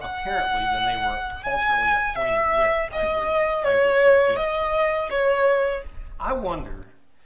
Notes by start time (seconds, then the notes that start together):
0.00 F#5
1.42 G#5
2.15 E5
2.92 D#5
3.64 C#5
4.36 D#5
5.10 C#5